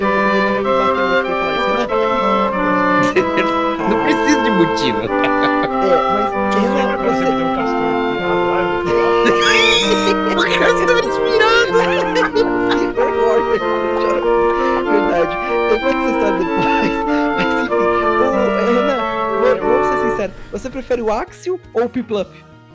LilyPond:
<<
  \new Staff \with { instrumentName = "oboe" } { \time 4/4 \tempo 4 = 95 d''4 e''8 f''8 g''4 e''4 | d''4 e''4 c''2 | d''4 e''4 d''8 c''8 e''4 | f''2 d''4. dis''8~ |
dis''8 d''4 c''2 ais'8~ | ais'8 dis''2 d''4 f''8 | g''2 a''4 f''4 | d''4 e''2 d''4 | }
  \new Staff \with { instrumentName = "saxophone" } { \time 4/4 b'4 c''4 d''4 c''4~ | c''4 b'4 a'2 | g'1 | f'4 a'4 ais'2~ |
ais'2~ ais'8 a'4 f'8~ | f'8 ais'4 c''4 ais'4 a'8 | d''4 c''8 ais'8 a'2 | d''2 cis''4 a'4 | }
  \new Staff \with { instrumentName = "clarinet" } { \time 4/4 g'2. a'4 | d'4 e'2. | d'4 c'4 g4 c'4~ | c'4 f'2~ f'8 dis'8~ |
dis'8 f'4 g'4 f'8 dis'8 d'8~ | d'8 g'4 f'2~ f'8~ | f'4 e'2 d'8 e'8 | f'4 ais'4 a'8 g'8 fis'4 | }
  \new Staff \with { instrumentName = "bassoon" } { \time 4/4 g4 c'4. b8 a8 g8 | fis4 gis4 a2 | b4 c'4 b4 c'4 | a4 f4 ais4 a8 g8~ |
g8 f4 dis4 f4 ais,8~ | ais,8 ais4 a4 ais8 c'8 d'8 | f'8 ais8 c'4 cis'4 d'8 c'8 | ais8 a8 g4 a4 d4 | }
>>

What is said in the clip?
eu vou- o Renan vai me bater muito pra eu falar Eu isso. vou te Renan, bater muito por qualquer coisa. Hum. Não precisa de motivo. É, mas. Renan, Lembra quando você... você. me deu o castor pirado lá? Eu dei alto? O castor inspirado. Fever Warrior com Xarope. Verdade. Eu conto essa história depois. Mas enfim. O, é, Renan, vou- Eu? vamos ser sinceros. Você prefere o Axel ou o Piplup?